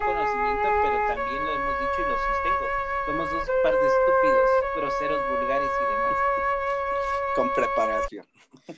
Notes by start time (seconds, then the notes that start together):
0.00 G#4
1.15 C#5
3.47 C5
4.62 C#5